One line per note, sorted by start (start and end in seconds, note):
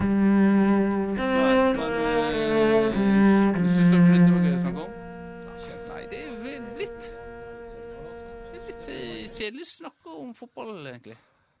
0.00 1.16 G3
1.18 1.75 C4
1.75 2.32 A#3
2.32 2.91 A3
2.95 3.53 G3
3.54 4.71 F3
4.71 9.41 A#3